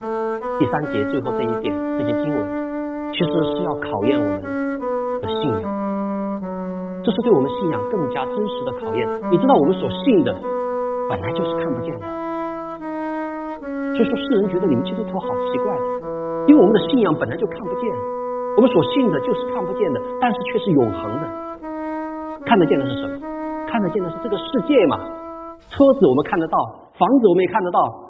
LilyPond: \new Staff \with { instrumentName = "bassoon" } { \time 4/4 \tempo 4 = 75 a8 b8 cis'8 a8 d'2 | d4 d'8 cis'8 b8 a8 g4 | fis4 b2 a8 g8 | fis4 b4 e4 e'4 |
dis'4 cis'4 fis4 b4 | e2 b2~ | b2 e'4 dis'4 | cis'4 dis'4 e'2 | }